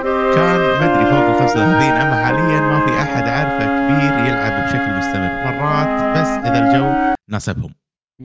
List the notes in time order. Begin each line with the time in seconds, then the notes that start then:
0.00 C4 G4 C5 D#5
0.78 D4 F4 F5
1.15 A#4
1.53 D#4 G5
2.27 G#3 G#4 C5
3.02 C#3 C#4 F5
5.65 G#3 C4 D#5
6.41 C#4 F5
6.79 D#4 F#5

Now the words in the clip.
كان مدري فوق ال 35 أما حاليا ما في أحد اعرفه كبير يلعب بشكل مستمر. مرات بس إذا الجو ناسبهم.